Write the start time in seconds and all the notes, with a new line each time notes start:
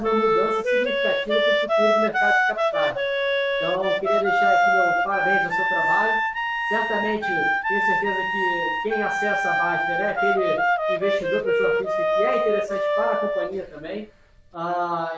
0.03 A4
0.65 B4
0.85 C#5
1.28 D5
1.68 E5
2.13 F#5
2.56 E5
2.72 D5
2.95 C#5
3.80 D5
4.04 E5
4.23 F5
5.10 G5
5.49 A5
6.33 A#5
7.20 G5
7.63 A5
8.03 A#5
8.89 G5
10.15 F5
10.36 D#5
10.57 F5
10.77 D#5
11.00 D5
11.21 C5
11.43 A#4
11.83 D#5
12.67 D5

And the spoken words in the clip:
uma mudança significativa para o futuro do mercado de capitais. Então, queria deixar aqui meu parabéns ao seu trabalho. Certamente, tenho certeza que quem acessa a Baster é aquele investidor, pessoa física, que é interessante para a companhia também. Ah,